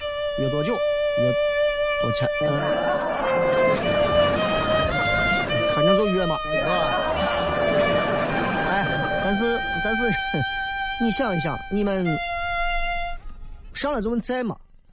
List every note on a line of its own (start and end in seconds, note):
0.00 3.21 D5
3.21 3.77 C5
3.82 4.35 D5
4.35 4.90 D#5
4.90 5.46 F5
5.48 6.02 D5
6.02 7.14 D#5
7.15 8.28 D5
8.29 12.04 G5
12.04 13.16 F5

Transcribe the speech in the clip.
约多久？约多钱？反正就约嘛，是吧？哎，但是但是，你想一想，你们上来就问在吗？